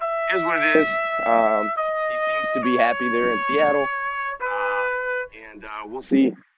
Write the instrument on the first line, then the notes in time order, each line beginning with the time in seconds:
trumpet
0.00 E5
1.76 D#5
2.62 C#5
4.40 B4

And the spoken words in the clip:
it is what it is. Um, he seems to be happy there in Seattle, uh, and uh, we'll see.